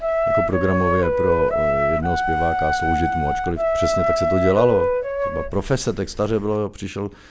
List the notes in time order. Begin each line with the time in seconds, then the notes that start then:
0.00 E5
0.52 C#5
1.02 B4
1.50 E5
2.01 F#5
3.56 E5
4.55 B4
5.02 C#5